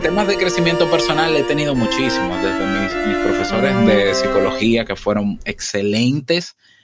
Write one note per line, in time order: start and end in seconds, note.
0.00 1.77 A#3
0.00 1.73 F4
0.00 1.73 D5
0.00 1.74 A#5
1.74 2.32 C4
1.74 2.89 E4
1.74 2.04 C5
1.74 2.00 A5
2.00 2.30 A#4
2.00 2.29 G5
2.30 2.90 C#4
2.30 3.45 E5
2.30 2.59 A5
2.59 2.88 G5
2.89 3.49 D4
2.89 3.47 F4
2.89 4.05 F5
3.48 4.06 G3
3.48 4.63 G4
3.48 4.05 D5
4.05 4.65 C4
4.05 4.63 C5
4.05 4.63 E5